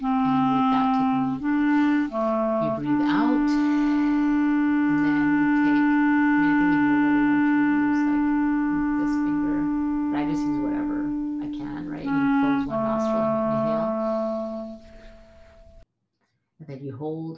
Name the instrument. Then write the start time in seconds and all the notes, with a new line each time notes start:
clarinet
0.00 C4
1.39 D4
2.09 A3
2.80 D4
12.02 C#4
12.67 A3